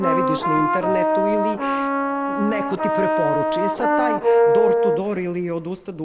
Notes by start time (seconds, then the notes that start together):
0.00 C4
0.42 F4
0.81 D#4
1.57 C#4
2.77 D#4
3.81 D4
4.21 A#3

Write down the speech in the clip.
ne vidiš na internetu ili neko ti preporuči. I sad taj door to door ili od usta do